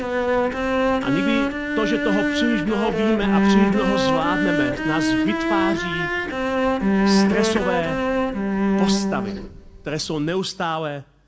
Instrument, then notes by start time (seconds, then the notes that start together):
cello
0.00 B3
0.52 C4
1.02 C#4
1.51 D4
2.68 A#3
2.92 A3
3.22 G3
3.73 C4
4.22 D4
4.76 D#4
5.27 E4
5.76 F4
6.31 C4
6.80 G3
7.30 A3
7.58 B3
7.84 C4
8.33 G3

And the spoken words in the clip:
A někdy to, že toho příliš mnoho víme a příliš mnoho zvládneme, nás vytváří stresové postavy, které jsou neustále